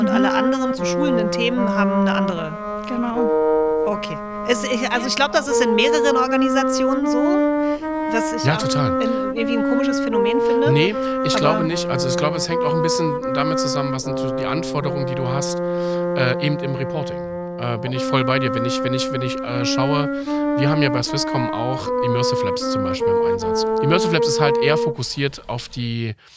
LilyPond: \new Staff \with { instrumentName = "bassoon" } { \time 4/4 \tempo 4 = 77 c'4 f4 g4 gis4 | dis4 gis2 ais4 | c'4 d'4 dis'4 c'4 | cis'4 ais4 c'4 f4 |
b4 c'4 c4 f4~ | f2. c'4~ | c'4 cis'4 d'4 dis'4 | b4 c'8 ais8 a4 ais4 | }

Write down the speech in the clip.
und alle anderen zu schulenden Themen haben eine andere. Genau. Okay. Es, ich, also ich glaube, das ist in mehreren Organisationen so, was ich Ja, total. Irgendwie ein komisches Phänomen finde. Nee, ich glaube nicht. Also ich glaube, es hängt auch ein bisschen damit zusammen, was sind die, die Anforderungen, die du hast, äh, eben im Reporting. Äh, bin ich voll bei dir. Wenn ich, wenn ich, wenn ich äh, schaue, wir haben ja bei Swisscom auch Immersive Labs zum Beispiel im Einsatz. Immersive Labs ist halt eher fokussiert auf die